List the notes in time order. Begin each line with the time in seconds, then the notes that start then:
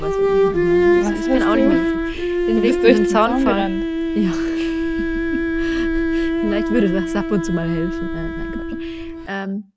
0.00 G4
0.54 F4
1.05 E4
2.18 F4
3.28 E4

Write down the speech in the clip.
weißt, was ich meine. ne? Das Was ist, ich bin auch nicht mehr so. Den Du bist winkenden durch den Zaun Zaunpfahl. gerannt. Ja. Vielleicht würde das ab und zu mal helfen. Äh, nein, Quatsch. Ähm,